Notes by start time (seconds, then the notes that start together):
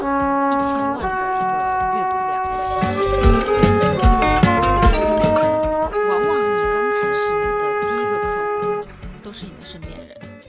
0.00 C#4
1.02 F#4
2.96 G4
3.46 G#4
3.95 F#4
4.44 F4
4.92 D#4
5.91 G#4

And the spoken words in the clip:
一千万的一个阅读量。往往你刚开始，你的第一个客户都是你的身边人，